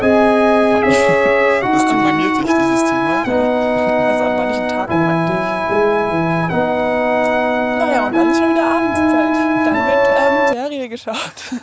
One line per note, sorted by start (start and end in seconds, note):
0.00 0.81 C4
0.00 1.62 G#4
0.00 0.82 D#5
0.00 0.82 G#5
0.82 1.64 C#4
0.82 1.65 C#5
0.82 1.61 E5
1.61 2.44 D#4
1.61 2.43 F#4
1.61 9.76 B4
1.61 2.42 F#5
2.44 3.25 E4
2.44 3.27 E4
2.44 3.24 G#5
3.24 4.88 B3
3.24 4.86 D#4
3.24 4.86 F#5
4.86 5.27 E3
4.86 6.49 E4
4.86 6.49 G#5
5.27 5.67 F#3
5.69 6.09 G#3
6.09 6.50 E3
6.49 8.11 B3
6.49 8.12 D#4
6.49 8.11 F#5
8.11 8.92 E4
8.11 10.53 E4
8.11 9.73 G#5
8.92 9.73 D#4
9.73 10.53 C#4
9.73 10.53 C#5
9.73 10.53 A5